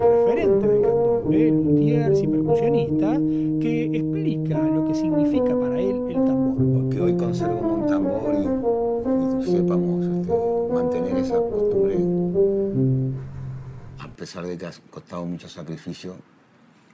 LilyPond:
\new Staff \with { instrumentName = "tuba" } { \time 4/4 \tempo 4 = 146 ais4 g8 gis8 ais4 dis4 | d4 g8 dis8 ais4 dis4~ | dis2. dis'4~ | dis'8 d'8 b2 c'4 |
c4 f4 f'8 e'8 d'8 cis'8 | d'8 c'8 ais4 c'4 f4~ | f4 ais4 b4 c'8 ais8 | gis8 g8 f4 g4 c4 | }